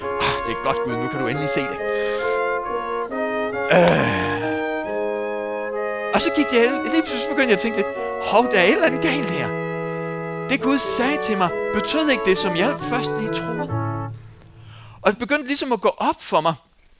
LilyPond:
<<
  \new Staff \with { instrumentName = "trumpet" } { \time 4/4 \tempo 4 = 136 cis''2 fis''4 f''4 | dis''4 f''4 cis''4 dis''4 | f''8 fis''8 gis''4 g''4 gis''4~ | gis''4 dis''4 e''4 fis''4 |
e''2. dis''4 | e''1 | cis''4 d''4 e''4 cis''4 | d''4 cis''8 b'4. a'4 | }
  \new Staff \with { instrumentName = "horn" } { \time 4/4 gis'4 ais'4. c''8 cis''4 | c''2 ais'4 gis'4~ | gis'4 ais'2 c''4~ | c''2 cis''4. c''8 |
cis''2. b'4~ | b'1 | a'2 b'4 a'4~ | a'8 gis'8 a'4. gis'8 e'4 | }
  \new Staff \with { instrumentName = "trombone" } { \time 4/4 f'2 fis'4 gis'4~ | gis'4 f'2 dis'4 | cis'8 dis'8 f'4 dis'2~ | dis'4 gis'2 fis'4 |
gis'2 fis'2 | gis'1 | e'4 fis'4 e'2 | d'8 e'8 fis'4 e'8. d'16 cis'4 | }
  \new Staff \with { instrumentName = "tuba" } { \time 4/4 cis'4 ais4 dis'4 cis'4 | gis4 a4 ais4 c'4 | cis'4 d'4 dis'4 gis4~ | gis2 cis'4 dis'4 |
cis'2 ais4 b4 | e1 | a8 g8 fis4 gis4 a8 cis'8 | fis8 e8 d4 e4 a,4 | }
>>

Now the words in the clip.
ah, det er godt Gud, nu kan du endelig se det. Øh. Og så gik det, lige pludselig begyndte jeg at tænke lidt, hov, der er et eller andet galt her. Det Gud sagde til mig, betød ikke det, som jeg først lige troede. Og det begyndte ligesom at gå op for mig,